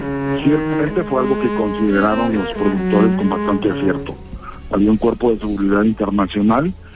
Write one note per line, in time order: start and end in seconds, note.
0.00 0.41 C#3
0.41 0.85 D#3
0.88 1.88 G#3
1.89 2.08 C#4
2.08 2.31 C4
2.35 2.55 A#3
2.55 2.75 G#3
2.75 3.19 F#3
3.22 3.62 G#3
3.62 4.06 C#3